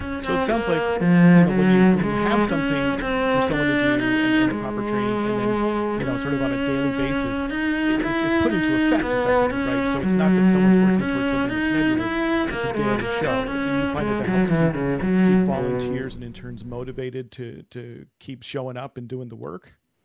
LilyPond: \new Staff \with { instrumentName = "cello" } { \time 4/4 \tempo 4 = 120 cis'8 c'8 ais4 f4 fis4 | gis4 cis'4 c'4 d'4 | dis'4 gis2. | cis'2. dis'4 |
e'4 dis'4 b4 cis'4 | fis2 cis'4 dis'4 | e'4 ais8 gis8 ais8 c'8 cis'4 | gis8 fis8 e8 cis8 fis4 b,4 | }